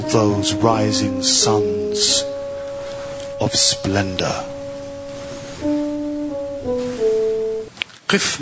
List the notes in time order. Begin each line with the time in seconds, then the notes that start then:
0.02 D#4
0.72 C4
1.39 G#3
2.07 C#4
5.61 D4
6.28 C#4
6.64 B3
6.97 A3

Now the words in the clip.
those rising suns of splendor. قف